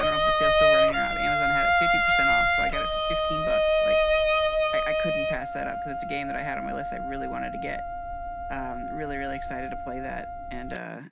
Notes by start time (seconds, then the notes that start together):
0.00 D#5
0.92 F5
2.72 D#5
5.38 F5